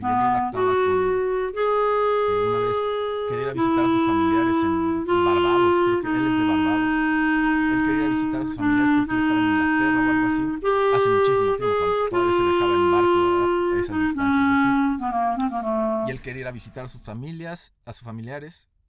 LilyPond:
\new Staff \with { instrumentName = "clarinet" } { \time 4/4 \tempo 4 = 119 b4 fis'2 gis'4~ | gis'2. e'4~ | e'2 f'2 | dis'1~ |
dis'4 d'4 dis'2~ | dis'4 g'2 gis'4 | f'2.~ f'8 dis'8 | cis'4.~ cis'16 b16 ais8 c'16 ais16 a4 | }